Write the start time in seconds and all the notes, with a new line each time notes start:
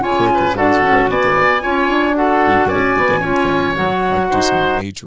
0.00 C#3 F4 C#5 G#5
0.34 B4
0.53 D4 F#4 A4 F#5
0.83 C#4
1.09 B3 D5 G#5
1.61 C#4 F4 C#5
1.88 D4
2.15 F#4 A4 F#5
2.68 C#4 D5 G#5
2.96 B3
3.20 C#4 F4 C#5
3.74 F#3 F#4 F#5
4.30 D#4 C5